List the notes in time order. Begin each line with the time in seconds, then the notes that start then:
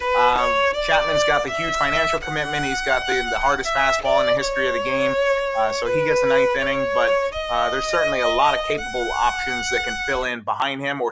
0.00 B4
0.37 C#5
0.73 D5
1.47 E5
2.21 F#5
3.64 E5
4.04 D5
4.39 C#5
5.85 B4
6.59 C#5
7.31 D#5
8.77 F#5